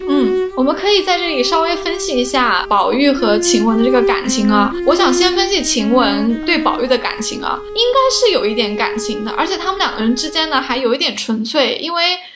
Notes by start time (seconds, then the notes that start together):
0.00 F#4
0.50 G4
3.17 F4
3.68 G4
4.21 C4
4.71 F4
5.55 D#4
5.77 C#4
6.29 D#4
6.86 G#4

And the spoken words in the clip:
嗯。我们可以在这里稍微分析一下宝玉和晴雯的这个感情啊。我想先分析晴雯对宝玉的感情啊，应该是有一点感情的，而且他们两个人之间呢还有一点纯粹，因为